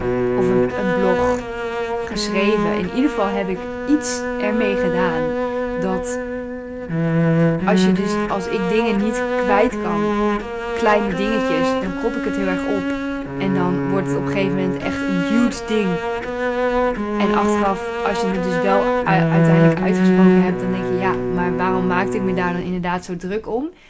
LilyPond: \new Staff \with { instrumentName = "cello" } { \time 4/4 \tempo 4 = 85 b,4 b4 ais4 gis4 | ais4 b2.~ | b4.~ b16 e4 fis8 gis8 ais16~ | ais8. b4 gis4 ais4 c'16~ |
c'8. cis'2 cis4~ cis16~ | cis4 cis'4 ais4 b4 | gis4 ais4 b4 e4 | fis4 b,2. | }